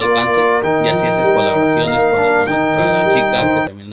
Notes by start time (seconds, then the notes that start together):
0.00 A#3 F4 A#4 D5
0.62 D#3 D#4 G5
0.90 F3
1.22 G3
1.51 D#3
1.84 A#3 F5
2.15 D4
2.46 D#3 D#4 G5
2.78 F3
3.04 G3
3.34 D#3 C5